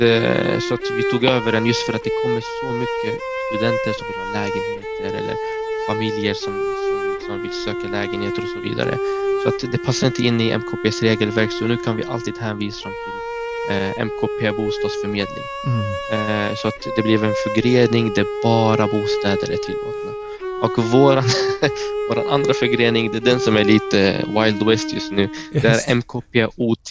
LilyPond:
\new Staff \with { instrumentName = "violin" } { \time 4/4 \tempo 4 = 75 f'4 g'8 ais'4 a'8 ais'4 | c''4 ais'4 a'2 | g'4 f'2 g'4 | f'1 |
ais'4. gis'4. cis''4~ | cis''4 c''4 gis'2~ | gis'4. fis'8 f'8 g'8 gis'4~ | gis'4 g'4 dis'2 | }